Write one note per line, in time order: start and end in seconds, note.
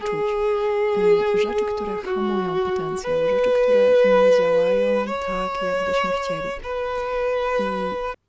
0.00 2.03 G#4
2.04 3.03 F#4
3.03 5.07 B4
5.07 6.59 C#5
6.63 8.14 B4